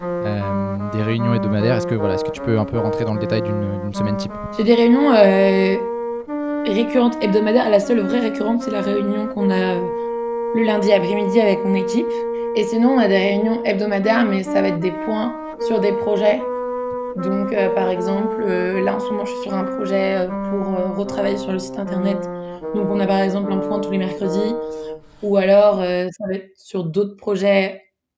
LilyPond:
\new Staff \with { instrumentName = "bassoon" } { \time 4/4 \tempo 4 = 77 f8 g8 gis8 g8 f8 dis8 cis8 dis8 | f4 g8 gis8 ais2 | d'4 dis'4 cis'4 c'4 | ais1~ |
ais2 c'8 d'8 dis'4 | ais4 b4 c'8 ais8 a4 | b4 c'4 g4 c4 | f4 dis4 d4 dis4 | }